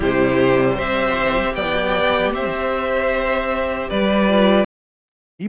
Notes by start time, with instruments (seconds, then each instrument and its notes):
0.00 cello C3, viola E4, violin G4 C5
0.74 cello C4, viola G4, violin C5 E5
1.55 cello B3, violin D5 G5
2.33 cello C4, violin C5 E5
3.89 cello G3, violin B4 D5
4.28 viola F4